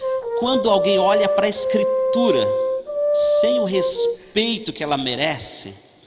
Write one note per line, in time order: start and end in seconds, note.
0.00 0.22 C5
0.22 0.44 A#4
0.44 0.66 C5
0.66 1.53 D5
1.54 2.85 C5
2.85 3.71 D5
3.71 3.93 C5
3.95 4.17 A#4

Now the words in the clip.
Quando alguém olha para a Escritura sem o respeito que ela merece,